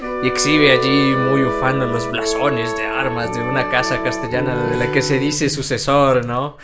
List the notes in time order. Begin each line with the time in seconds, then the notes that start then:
0.00 B3 F#4 B4 D5
0.55 A3
1.10 G#3 E4
2.14 A3 A4 C#5
3.21 F#3 D4 D5
3.75 E4
4.28 D3 F#4 B4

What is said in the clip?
y exhibe allí muy ufano los blasones de armas de una casa castellana de la que se dice sucesor, ¿no?